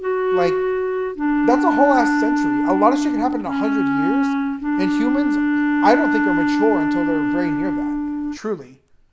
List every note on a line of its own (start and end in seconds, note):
0.00 1.15 F#4
1.15 3.44 D4
3.44 4.59 C#4
4.59 8.34 D4